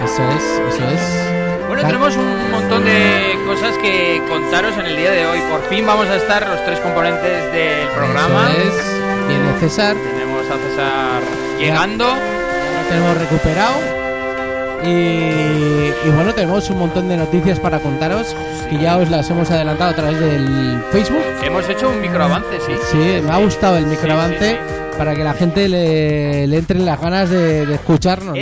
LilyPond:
<<
  \new Staff \with { instrumentName = "trumpet" } { \time 4/4 \tempo 4 = 75 c''4 f''4 d''2 | c''2 e''4 fis''4 | g''8 f''8 e''4 d''2 | c''2. f''4~ |
f''8 e''2 f''4 d''8~ | d''8 g''2.~ g''8~ | g''4 dis''2. | d''4 dis''2. | }
  \new Staff \with { instrumentName = "horn" } { \time 4/4 a'8 b'8 c''2 b'4 | g'2 c''2 | d''4. c''4. b'4 | g'2. c''4 |
ais'8 c''2. ais'8~ | ais'1~ | ais'2 c''2 | ais'1 | }
  \new Staff \with { instrumentName = "cello" } { \time 4/4 e'4 a'4 g'4. f'8 | e'2 g'4 a'4 | g'4. a'16 ais'16 a'4 g'8 f'8 | e'2. f'4~ |
f'8 g'2 f'4.~ | f'8 dis'2.~ dis'8~ | dis'4 g'2 f'4~ | f'4 g'2. | }
  \new Staff \with { instrumentName = "cello" } { \time 4/4 a4 f4 g4 g,4 | c2 c'4 b8 a8 | b4 c'4 f4 g4 | c2. gis8 cis'8~ |
cis'8 c'2 a4 ais8~ | ais8 dis2.~ dis8~ | dis4 dis'4 c'4 gis8 f8 | ais4 dis2. | }
>>